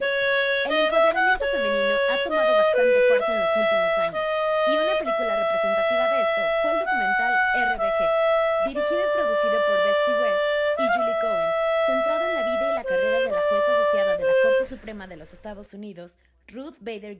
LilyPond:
\new Staff \with { instrumentName = "clarinet" } { \time 4/4 \tempo 4 = 131 cis''4. dis''8 e''8 fis''8 cis''4~ | cis''4 dis''4 b'4 e''4~ | e''4 dis''2 e''4~ | e''2. fis''4~ |
fis''4 e''2 d''4~ | d''2.~ d''8 e''16 f''16 | e''1 | c''4 d''2 c''4 | }